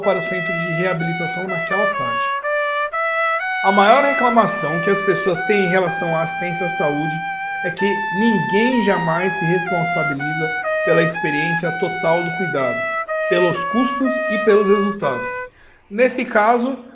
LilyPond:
\new Staff \with { instrumentName = "trumpet" } { \time 4/4 \tempo 4 = 124 e''2 fis''4 e''8 d''8 | cis''4 d''4 e''4 fis''4 | e''4 d''2 fis''4 | g''1 |
a''2 ais''4 gis''4 | f''4 fis''4 dis''4 gis''4 | fis''2 e''4 dis''4 | cis''4 dis''4 cis''4 b'4 | }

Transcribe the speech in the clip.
para o centro de reabilitação naquela tarde. A maior reclamação que as pessoas têm em relação à assistência à saúde é que ninguém jamais se responsabiliza pela experiência total do cuidado, pelos custos e pelos resultados. Nesse caso,